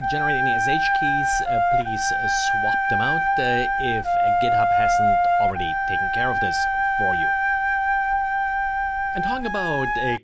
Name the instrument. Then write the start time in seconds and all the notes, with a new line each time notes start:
flute
0.00 G5
1.45 F5
1.83 G5
4.04 F5
5.53 G5
9.41 G#5